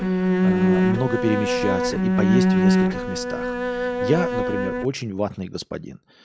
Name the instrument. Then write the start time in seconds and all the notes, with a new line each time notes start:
cello
0.00 F#3
0.95 B3
1.94 F#3
2.92 B3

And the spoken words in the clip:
а, много перемещаться и поесть в нескольких местах. Я, например, очень ватный господин.